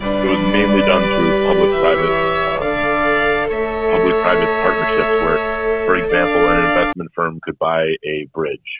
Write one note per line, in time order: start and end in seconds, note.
0.00 1.74 G3
0.00 0.88 D4
0.00 1.96 B4
0.00 1.71 D5
0.88 2.57 G4
1.71 2.61 E3
1.71 2.58 E5
1.96 2.60 C#5
2.57 3.48 D3
2.57 6.92 A4
2.57 3.47 D5
2.57 3.47 F5
3.49 6.11 A3
3.49 6.08 C#5
3.49 6.09 E5
6.08 6.93 D4
6.08 6.93 D5
6.08 6.93 F5